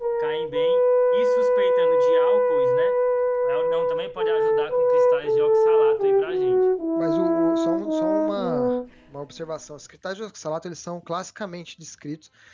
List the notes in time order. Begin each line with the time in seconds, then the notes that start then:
0.00 A#4
0.52 B4
4.16 A4
4.69 B4
5.24 A4
5.99 G4
6.27 F#4
6.78 E4
7.82 D#4
8.35 B3